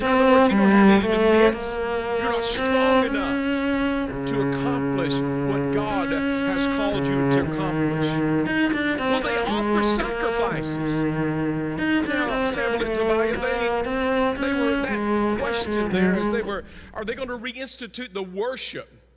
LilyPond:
\new Staff \with { instrumentName = "cello" } { \time 4/4 \tempo 4 = 117 c'4 g4 a4 ais4~ | ais4 c'4 cis'2 | cis2.~ cis8 cis'8~ | cis'4. cis4 dis4.~ |
dis8 dis'8 d'8 c'8 ais8 gis4 ais8~ | ais8 dis2~ dis8 dis'8 d'8 | c'8 ais8 a4 ais4 c'4 | cis'4 gis4 ais8 gis8 fis8 gis8 | }